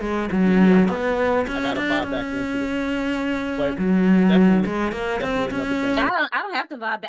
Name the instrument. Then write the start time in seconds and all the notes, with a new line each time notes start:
cello
0.00 G#3
0.31 F#3
0.88 B3
1.47 C#4
1.76 D4
2.03 C#4
3.78 F#3
4.65 G#3
4.92 A#3
5.21 C4
5.50 C#4